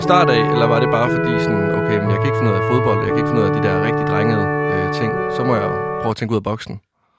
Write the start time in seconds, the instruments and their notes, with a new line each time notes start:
0.00 tuba D3, trombone F#4, horn A4, trumpet C#5
0.54 trumpet B4
1.02 tuba E3, trombone E4, horn G#4
2.03 tuba A2, horn A4, trumpet C#5
3.07 tuba D3, trombone F#4, trumpet D5
5.11 tuba F#3